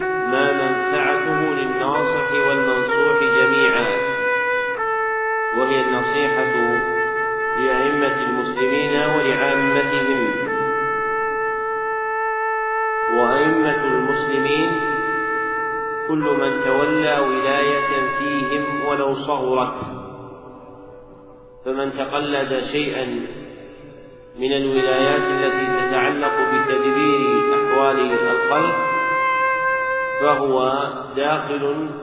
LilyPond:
\new Staff \with { instrumentName = "trumpet" } { \time 4/4 \tempo 4 = 63 fis'2 b'4 ais'4 | b'4 a'2.~ | a'4 b'2 a'4~ | a'1~ |
a'4 b'4 cis''2 | b'1~ | b'2 fis'4. a'8 | gis'4. ais'8 c''2 | }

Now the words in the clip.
ما منفعته للناصح والمنصوح جميعا. وهي النصيحة لأئمة المسلمين ولعامتهم. وأئمة المسلمين كل من تولى ولاية فيهم ولو صغرت. فمن تقلد شيئا من الولايات التي تتعلق بتدبير أحوال الخلق فهو داخل